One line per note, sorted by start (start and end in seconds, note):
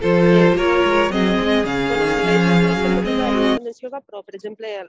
0.00 0.54 F3
0.00 1.10 F4
0.00 0.55 A4
0.00 0.57 C5
0.54 0.82 A#3
0.54 1.12 A#4
0.54 1.11 C#5
0.84 1.10 G#3
1.10 1.37 F#3
1.10 1.64 C4
1.10 3.32 G#4
1.10 1.65 D#5
1.40 1.65 G#3
1.64 1.92 C#3
1.64 3.02 C#4
1.64 3.03 F5
1.94 2.22 D#3
2.22 2.75 F3
2.75 3.02 F#3
3.03 3.58 G#3
3.03 3.58 C4
3.03 3.58 D#5
3.33 3.58 F#4